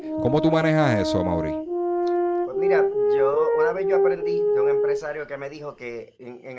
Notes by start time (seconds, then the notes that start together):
0.00 D#4
1.66 F4
2.51 G4
2.90 G#4
3.32 A#4
3.75 G4
4.18 G#4